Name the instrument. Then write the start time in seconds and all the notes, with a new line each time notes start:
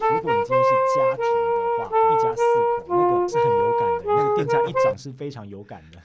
saxophone
0.00 A4
0.24 A#4
0.49 C5
1.17 A#4
1.90 A4
2.35 A#4
2.86 F4
3.31 A#4
4.03 G#4
4.46 A#4
4.73 C5